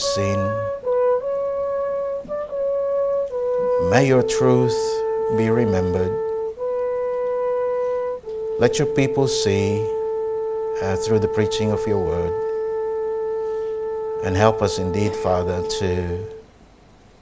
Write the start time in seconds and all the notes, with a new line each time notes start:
0.00 C#5
0.83 B4
1.20 C#5
2.28 D5
2.49 C#5
3.30 B4
4.10 A4
6.56 B4
8.23 A4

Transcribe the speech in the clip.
seen May your truth be remembered. Let your people see uh, through the preaching of your word. And help us indeed, Father, to